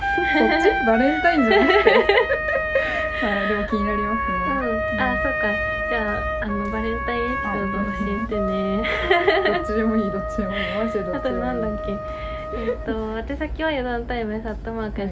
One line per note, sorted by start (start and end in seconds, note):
0.00 0.92 G5
0.92 1.37 F#5
1.37 1.83 E5
1.83 3.68 D#5
3.69 4.60 C#5
4.60 6.45 D#5
6.47 8.30 C#5
8.30 12.91 D#5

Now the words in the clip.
そっち？バレンタインじゃなくて。はい。でも気になりますね。うん、あそうか。じゃああのバレンタインエピソード教えてね。どっちでもいいどっちでもいい。マジでどあとっちでもいい。なんだっけ？えっと宛先は余談タイムサットマークはい。